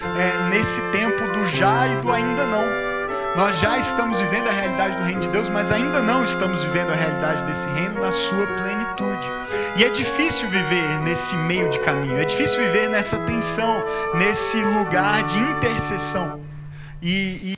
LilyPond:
<<
  \new Staff \with { instrumentName = "oboe" } { \time 4/4 \tempo 4 = 117 f''4 d''2 c''4 | f''2 e''4 f''4 | g''2 f''2~ | f''2.~ f''8 cis''8~ |
cis''4. dis''4 f''4 fis''8~ | fis''4. dis''4 b'4 e''8~ | e''2 d''8 cis''8 d''4 | cis''4 d''2. | }
  \new Staff \with { instrumentName = "trumpet" } { \time 4/4 c''2 b'4 g'4 | c''4 d''4 a'2 | d''4 c''8 ais'8 gis'2~ | gis'4 a'2~ a'8 ais'8~ |
ais'4. b'2 cis''8 | b'8 ais'4 b'4 fis'4 b'8~ | b'4. gis'4 a'4.~ | a'1 | }
  \new Staff \with { instrumentName = "trombone" } { \time 4/4 a'2 g'8 f'8 e'4 | a'4 g'2 f'4~ | f'4 e'4 c'2~ | c'2.~ c'8 cis'8~ |
cis'8 fis'2 gis'4 cis'8~ | cis'8 fis'2 dis'8 cis'8 b8~ | b4. e'2 fis'8 | g'8 a'16 g'16 fis'2. | }
  \new Staff \with { instrumentName = "tuba" } { \time 4/4 f2 g4 c4 | f4 b4 cis'4 d'8 c'8 | ais4 c'4 f2~ | f2.~ f8 ais8~ |
ais8 fis4 b4 gis4 ais8~ | ais8 fis4 b4 a4 gis8~ | gis4. e4 a4.~ | a4 d2. | }
>>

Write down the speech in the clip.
é, nesse tempo do já e do ainda não. Nós já estamos vivendo a realidade do reino de Deus, mas ainda não estamos vivendo a realidade desse reino na sua plenitude. E é difícil viver nesse meio de caminho, é difícil viver nessa tensão, nesse lugar de intercessão. E,